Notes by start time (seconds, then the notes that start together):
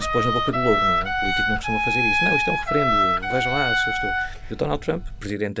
0.00 D#5
0.52 E5
1.04 F#5
1.63 G#5
2.66 E5
3.21 F#5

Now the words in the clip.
se pôs na boca do lobo, não é? Um político não costuma fazer isso. Não, isto é um referendo, veja lá se eu estou. E o Donald Trump, presidente